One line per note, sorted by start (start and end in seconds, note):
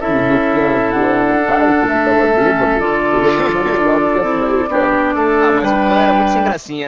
0.00 0.93 C#4
0.00 1.41 E4
0.00 4.69 A4
0.00 0.91 E5
0.91 1.85 D4
0.91 1.85 F#5
1.41 2.34 D4
1.85 2.79 A3
1.85 2.79 E5
2.34 2.80 C#4
2.79 3.75 D3
2.79 4.20 F4
2.79 5.61 D5
3.77 4.22 D4
4.21 4.68 C4
4.21 4.68 E4
4.68 5.14 B3
4.68 6.54 D4
4.68 5.14 G4
5.14 5.61 A3
5.14 5.61 A4
5.61 6.54 G3
5.61 6.54 B4
5.61 6.54 G5